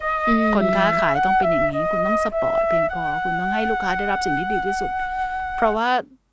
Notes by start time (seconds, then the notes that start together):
0.00 D#5
0.58 E5
1.15 F#5
1.42 E5
1.72 D#5
2.31 E5
2.88 F#5